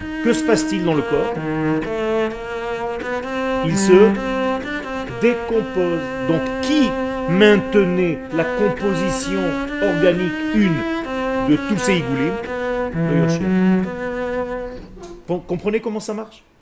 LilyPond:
\new Staff \with { instrumentName = "cello" } { \time 4/4 \tempo 4 = 130 dis'2 ais4 dis4 | a4 ais4. b8 c'4 | g4 c'4 d'8 c'8 ais4 | c'1~ |
c'2 b4 c'4 | cis'4 d'4 dis'4 e'4 | c'4 cis'8 b8 ais4 b4 | e4 fis4 b2 | }